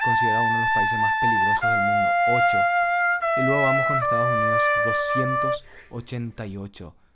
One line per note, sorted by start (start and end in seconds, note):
0.00 1.60 A5
1.61 3.21 F5
3.21 4.00 E5
4.00 5.60 D5